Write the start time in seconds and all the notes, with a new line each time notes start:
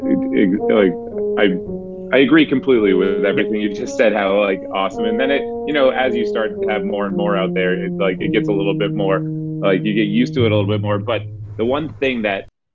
0.00 C4
0.58 A#3
1.11 G#3
1.66 F#3
2.76 G#3
3.83 C#4
4.94 A#3
6.03 G#3
6.56 G3
7.10 F3
8.20 D#3
10.37 G#2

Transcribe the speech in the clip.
like I I agree completely with everything you just said. How like awesome, and then it you know as you start to have more and more out there, it like it gets a little bit more like you get used to it a little bit more. But the one thing that